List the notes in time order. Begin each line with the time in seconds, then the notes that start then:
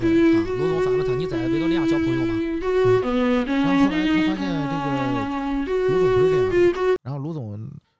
0.02 E4
0.45 F#4
1.32 E4
2.61 F#4
3.02 B3
3.46 C#4
3.89 D#4
4.37 C#4
5.66 F#4
6.50 F4
6.75 F#4